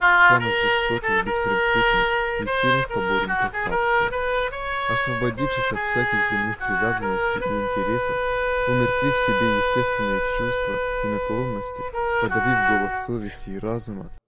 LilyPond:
\new Staff \with { instrumentName = "oboe" } { \time 4/4 \tempo 4 = 146 f'4 ais'4. a'8 ais'4~ | ais'2 c''4 ais'4 | fis'8 gis'8 ais'4 b'4 cis''4~ | cis''4 c''4 gis'2 |
fis'4 ais'4 b'2~ | b'1~ | b'1~ | b'4 ais'4 fis'2 | }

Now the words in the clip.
самых жестоких, беспринципных и сильных поборников папства. Освободившись от всяких земных привязанностей и интересов, умертвив в себе естественные чувства и наклонности, подавив голос совести и разума,